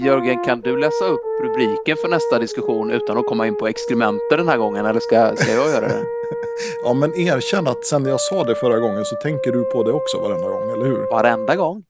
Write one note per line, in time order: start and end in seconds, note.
0.00 0.59 F4
0.63 1.22 A#4
1.22 1.84 A4
1.86 2.46 A#4
2.46 3.70 G#4
3.73 8.02 A#4
8.02 9.26 D5
9.27 11.75 C5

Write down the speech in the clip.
Jörgen, kan du läsa upp rubriken för nästa diskussion utan att komma in på exkrementer den här gången eller ska, ska jag göra det? ja, men erkänn att sen jag sa det förra gången så tänker du på det också varenda gång, eller hur? Varenda gång,